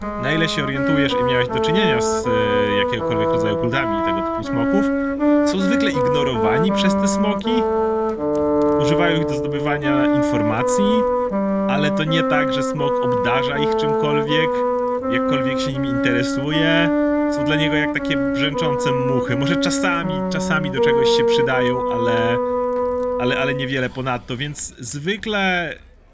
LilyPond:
\new Staff \with { instrumentName = "bassoon" } { \time 4/4 \tempo 4 = 81 gis4 cis'8 b8 a4 b4 | e4 e'4 cis'4 d'8 cis'8 | b8 a8 g4 a4 d4~ | d4~ d16 d'4 b4 g8.~ |
g16 c'4 b4 a4 b8.~ | b16 c'4 cis'4 d'4.~ d'16~ | d'16 cis'8. b4 cis'4 fis4 | ais4 b2. | }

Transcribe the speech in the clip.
na ile się orientujesz i miałeś do czynienia z e, jakiegokolwiek rodzaju kultami tego typu smoków, są zwykle ignorowani przez te smoki, używają ich do zdobywania informacji, ale to nie tak, że smok obdarza ich czymkolwiek, jakkolwiek się nimi interesuje. Są dla niego jak takie brzęczące muchy. Może czasami, czasami do czegoś się przydają, ale ale, ale niewiele ponadto, więc zwykle